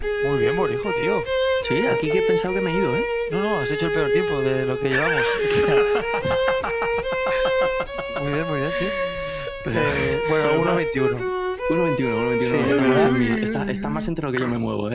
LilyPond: \new Staff \with { instrumentName = "violin" } { \time 4/4 \tempo 4 = 145 gis'2 ais'4 c''4 | ais'4 a'4 ais'2 | gis'1 | ais'4 gis'4. ais'8 c''4 |
ais'4 c''2 cis''4~ | cis''2.~ cis''8 b'8 | ais'2~ ais'8 gis'8 fis'4 | b'4 ais'4. gis'8 g'4 | }